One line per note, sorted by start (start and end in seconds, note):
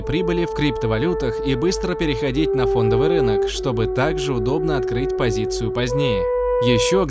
0.00 2.33 A4
2.33 3.51 G4
3.54 5.86 F#4
5.86 7.04 B4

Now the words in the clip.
прибыли в криптовалютах и быстро переходить на фондовый рынок, чтобы также удобно открыть позицию позднее. Еще к